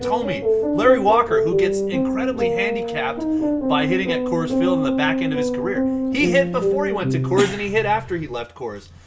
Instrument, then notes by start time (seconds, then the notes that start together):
tuba
0.00 B3
0.21 C#4
0.42 A3
0.62 D4
0.85 C4
1.09 A#3
1.27 A3
1.50 G3
1.91 C4
2.38 A#3
3.17 D#4
3.41 D4
3.61 C4
4.05 B3
4.49 C4
5.33 B3
5.74 C4
6.21 F3
6.60 G3
7.02 C3